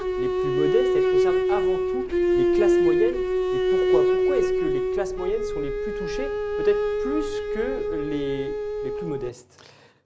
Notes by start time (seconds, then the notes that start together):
0.00 F#4
2.10 F4
3.13 F#4
5.17 G#4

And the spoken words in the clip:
les plus modestes, elle concerne avant tout les classes moyennes. Mais pourquoi? Pourquoi est-ce que les classes moyennes sont les plus touchées, peut-être plus que les, les plus modestes?